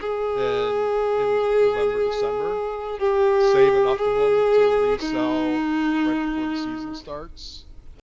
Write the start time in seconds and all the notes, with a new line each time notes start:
0.00 G#4
2.99 G4
3.99 G#4
5.00 D#4